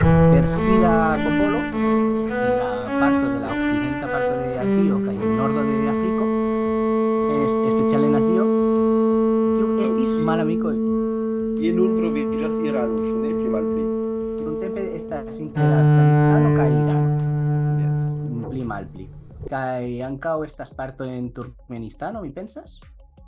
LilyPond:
\new Staff \with { instrumentName = "double bass" } { \time 4/4 \tempo 4 = 104 e4 a4 d'4 a4 | b4 cis'4 d'4 b4 | g4 a2.~ | a1~ |
a1~ | a1~ | a2. d4~ | d1 | }